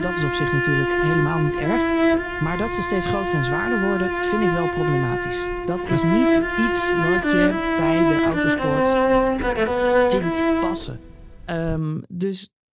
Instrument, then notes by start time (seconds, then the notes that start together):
cello
0.00 F4
1.63 E4
2.17 F4
5.88 E4
6.41 F4
7.23 D4
7.50 E4
8.33 D4
8.58 C4
9.42 B3
9.55 A3
9.66 B3
10.21 E4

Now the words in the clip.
Dat is op zich natuurlijk helemaal niet erg. Maar dat ze steeds groter en zwaarder worden, vind ik wel problematisch. Dat is ja. niet iets wat je bij de autosport vindt passen. Um, dus